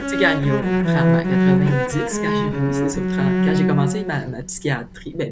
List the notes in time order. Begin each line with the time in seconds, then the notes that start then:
0.00 C#4
0.43 G#3
0.63 F#3
0.84 E3
1.23 F#3
1.70 B3
1.90 A#3
2.10 G#3
2.52 C#3
2.93 F#3